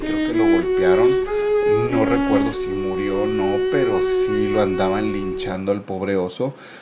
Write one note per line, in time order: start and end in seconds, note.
0.01 0.33 D#4
0.33 0.62 E4
0.62 1.25 F#4
1.25 1.89 G#4
1.89 2.51 C#4
2.51 5.51 F#4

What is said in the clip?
creo que lo golpearon. No recuerdo si murió o no, pero sí lo andaban linchando al pobre oso.